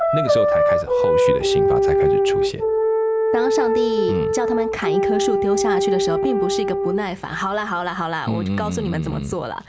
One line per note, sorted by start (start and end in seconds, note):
0.00 0.27 E5
0.27 0.84 D5
0.87 1.39 B4
1.39 2.53 G4
2.58 4.82 A4
4.82 7.08 G4